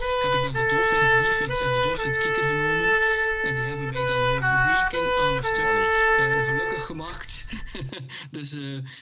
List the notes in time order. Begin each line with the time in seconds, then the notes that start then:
0.00 B4
0.54 A4
1.49 B4
1.97 A4
3.95 B4
4.41 F#4
4.92 B4
5.43 A4